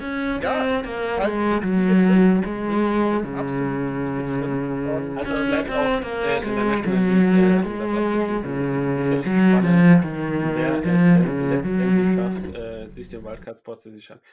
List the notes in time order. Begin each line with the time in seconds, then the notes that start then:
0.00 C#4
0.44 C4
0.84 A#3
1.22 G#3
1.62 F#3
2.45 G#3
3.23 C#3
5.24 C#4
5.68 C4
6.02 A#3
6.43 G#3
6.85 F#3
7.63 G#3
8.43 C#3
9.25 F#3
9.62 F3
10.02 D#3
10.84 F3
11.26 C#3
11.63 F#3